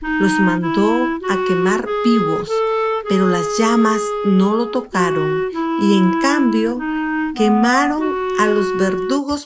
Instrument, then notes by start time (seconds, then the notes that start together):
clarinet
0.02 D#4
0.60 E4
1.20 F#4
1.83 G#4
2.46 A4
3.03 G#4
4.93 F#4
5.51 E4
6.75 D#4
7.33 B3
7.97 F#4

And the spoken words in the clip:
los mandó a quemar vivos, pero las llamas no lo tocaron y en cambio quemaron a los verdugos